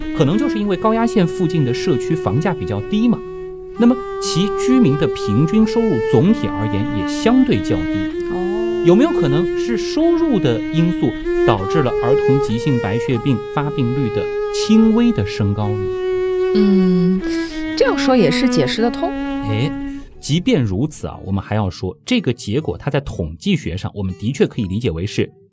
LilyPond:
\new Staff \with { instrumentName = "viola" } { \time 4/4 \tempo 4 = 96 dis'8 e'8 fis'2.~ | fis'2 g'2~ | g'4 a'4 d'2 | dis'4 f'2. |
dis'2 f'8 g'8 gis'4 | ais'4 gis'2.~ | gis'4 fis'2~ fis'8 e'8 | dis'8 cis'8 b4 cis'2 | }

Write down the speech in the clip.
可能就是因为高压线附近的社区房价比较低嘛，那么其居民的平均收入总体而言也相对较低，哦，有没有可能是收入的因素导致了儿童急性白血病发病率的轻微的升高呢？嗯，这样说也是解释得通。哎，即便如此啊，我们还要说，这个结果它在统计学上，我们的确可以理解为是